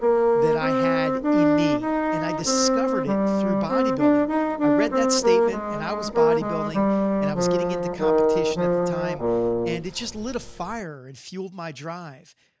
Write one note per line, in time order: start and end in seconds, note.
0.00 0.60 A#3
0.60 1.21 C4
1.22 1.80 D4
1.80 2.42 D#4
2.45 3.06 C4
3.06 3.67 G3
3.67 3.97 C4
3.97 4.28 D4
4.28 4.58 D#4
4.58 4.89 D4
4.90 5.21 C4
5.22 5.50 A#3
5.50 6.12 G#3
6.13 6.40 A#3
6.40 6.70 G#3
6.73 7.34 G3
7.34 7.95 F3
7.98 8.55 D#3
8.55 9.16 F3
9.18 9.79 A#2